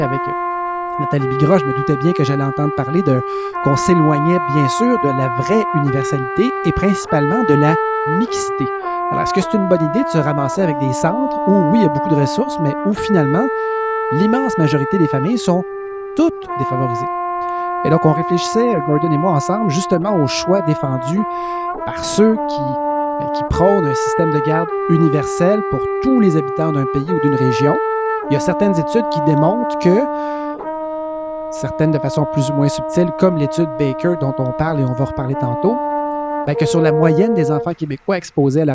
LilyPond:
\new Staff \with { instrumentName = "trombone" } { \time 4/4 \tempo 4 = 51 f'4 g'2 f'4~ | f'4 g'4 a'4 g'8 f'8 | e'4 d'2 a'4~ | a'4 g'4 f'2~ |
f'4 e'4 f'8 e'8 d'4 | a'4 g'2 a'4 | d'2 dis'2~ | dis'2 d'4 ais4 | }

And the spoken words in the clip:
avec Nathalie Bigra, je me doutais bien que j'allais entendre parler de qu'on s'éloignait bien sûr de la vraie universalité et principalement de la mixité. Alors, est-ce que c'est une bonne idée de se ramasser avec des centres où, oui, il y a beaucoup de ressources, mais où finalement, l'immense majorité des familles sont toutes défavorisées? Et donc, on réfléchissait, Gordon et moi, ensemble, justement au choix défendu par ceux qui, ben, qui prônent un système de garde universel pour tous les habitants d'un pays ou d'une région. Il y a certaines études qui démontrent que certaines de façon plus ou moins subtile, comme l'étude Baker dont on parle et on va reparler tantôt, ben, que sur la moyenne des enfants québécois exposés à la